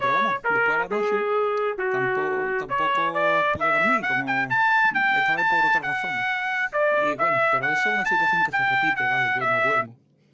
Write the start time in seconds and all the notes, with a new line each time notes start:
0.00 C#5
0.44 A#4
0.90 G#4
1.77 F#4
2.69 C#5
3.13 D5
3.59 E5
4.02 F#5
4.26 G5
4.49 A5
4.94 G5
5.37 A5
5.82 F#5
6.72 D5
7.18 E5
7.61 F#5
8.05 A5
8.52 G5
8.96 F#5
9.40 E5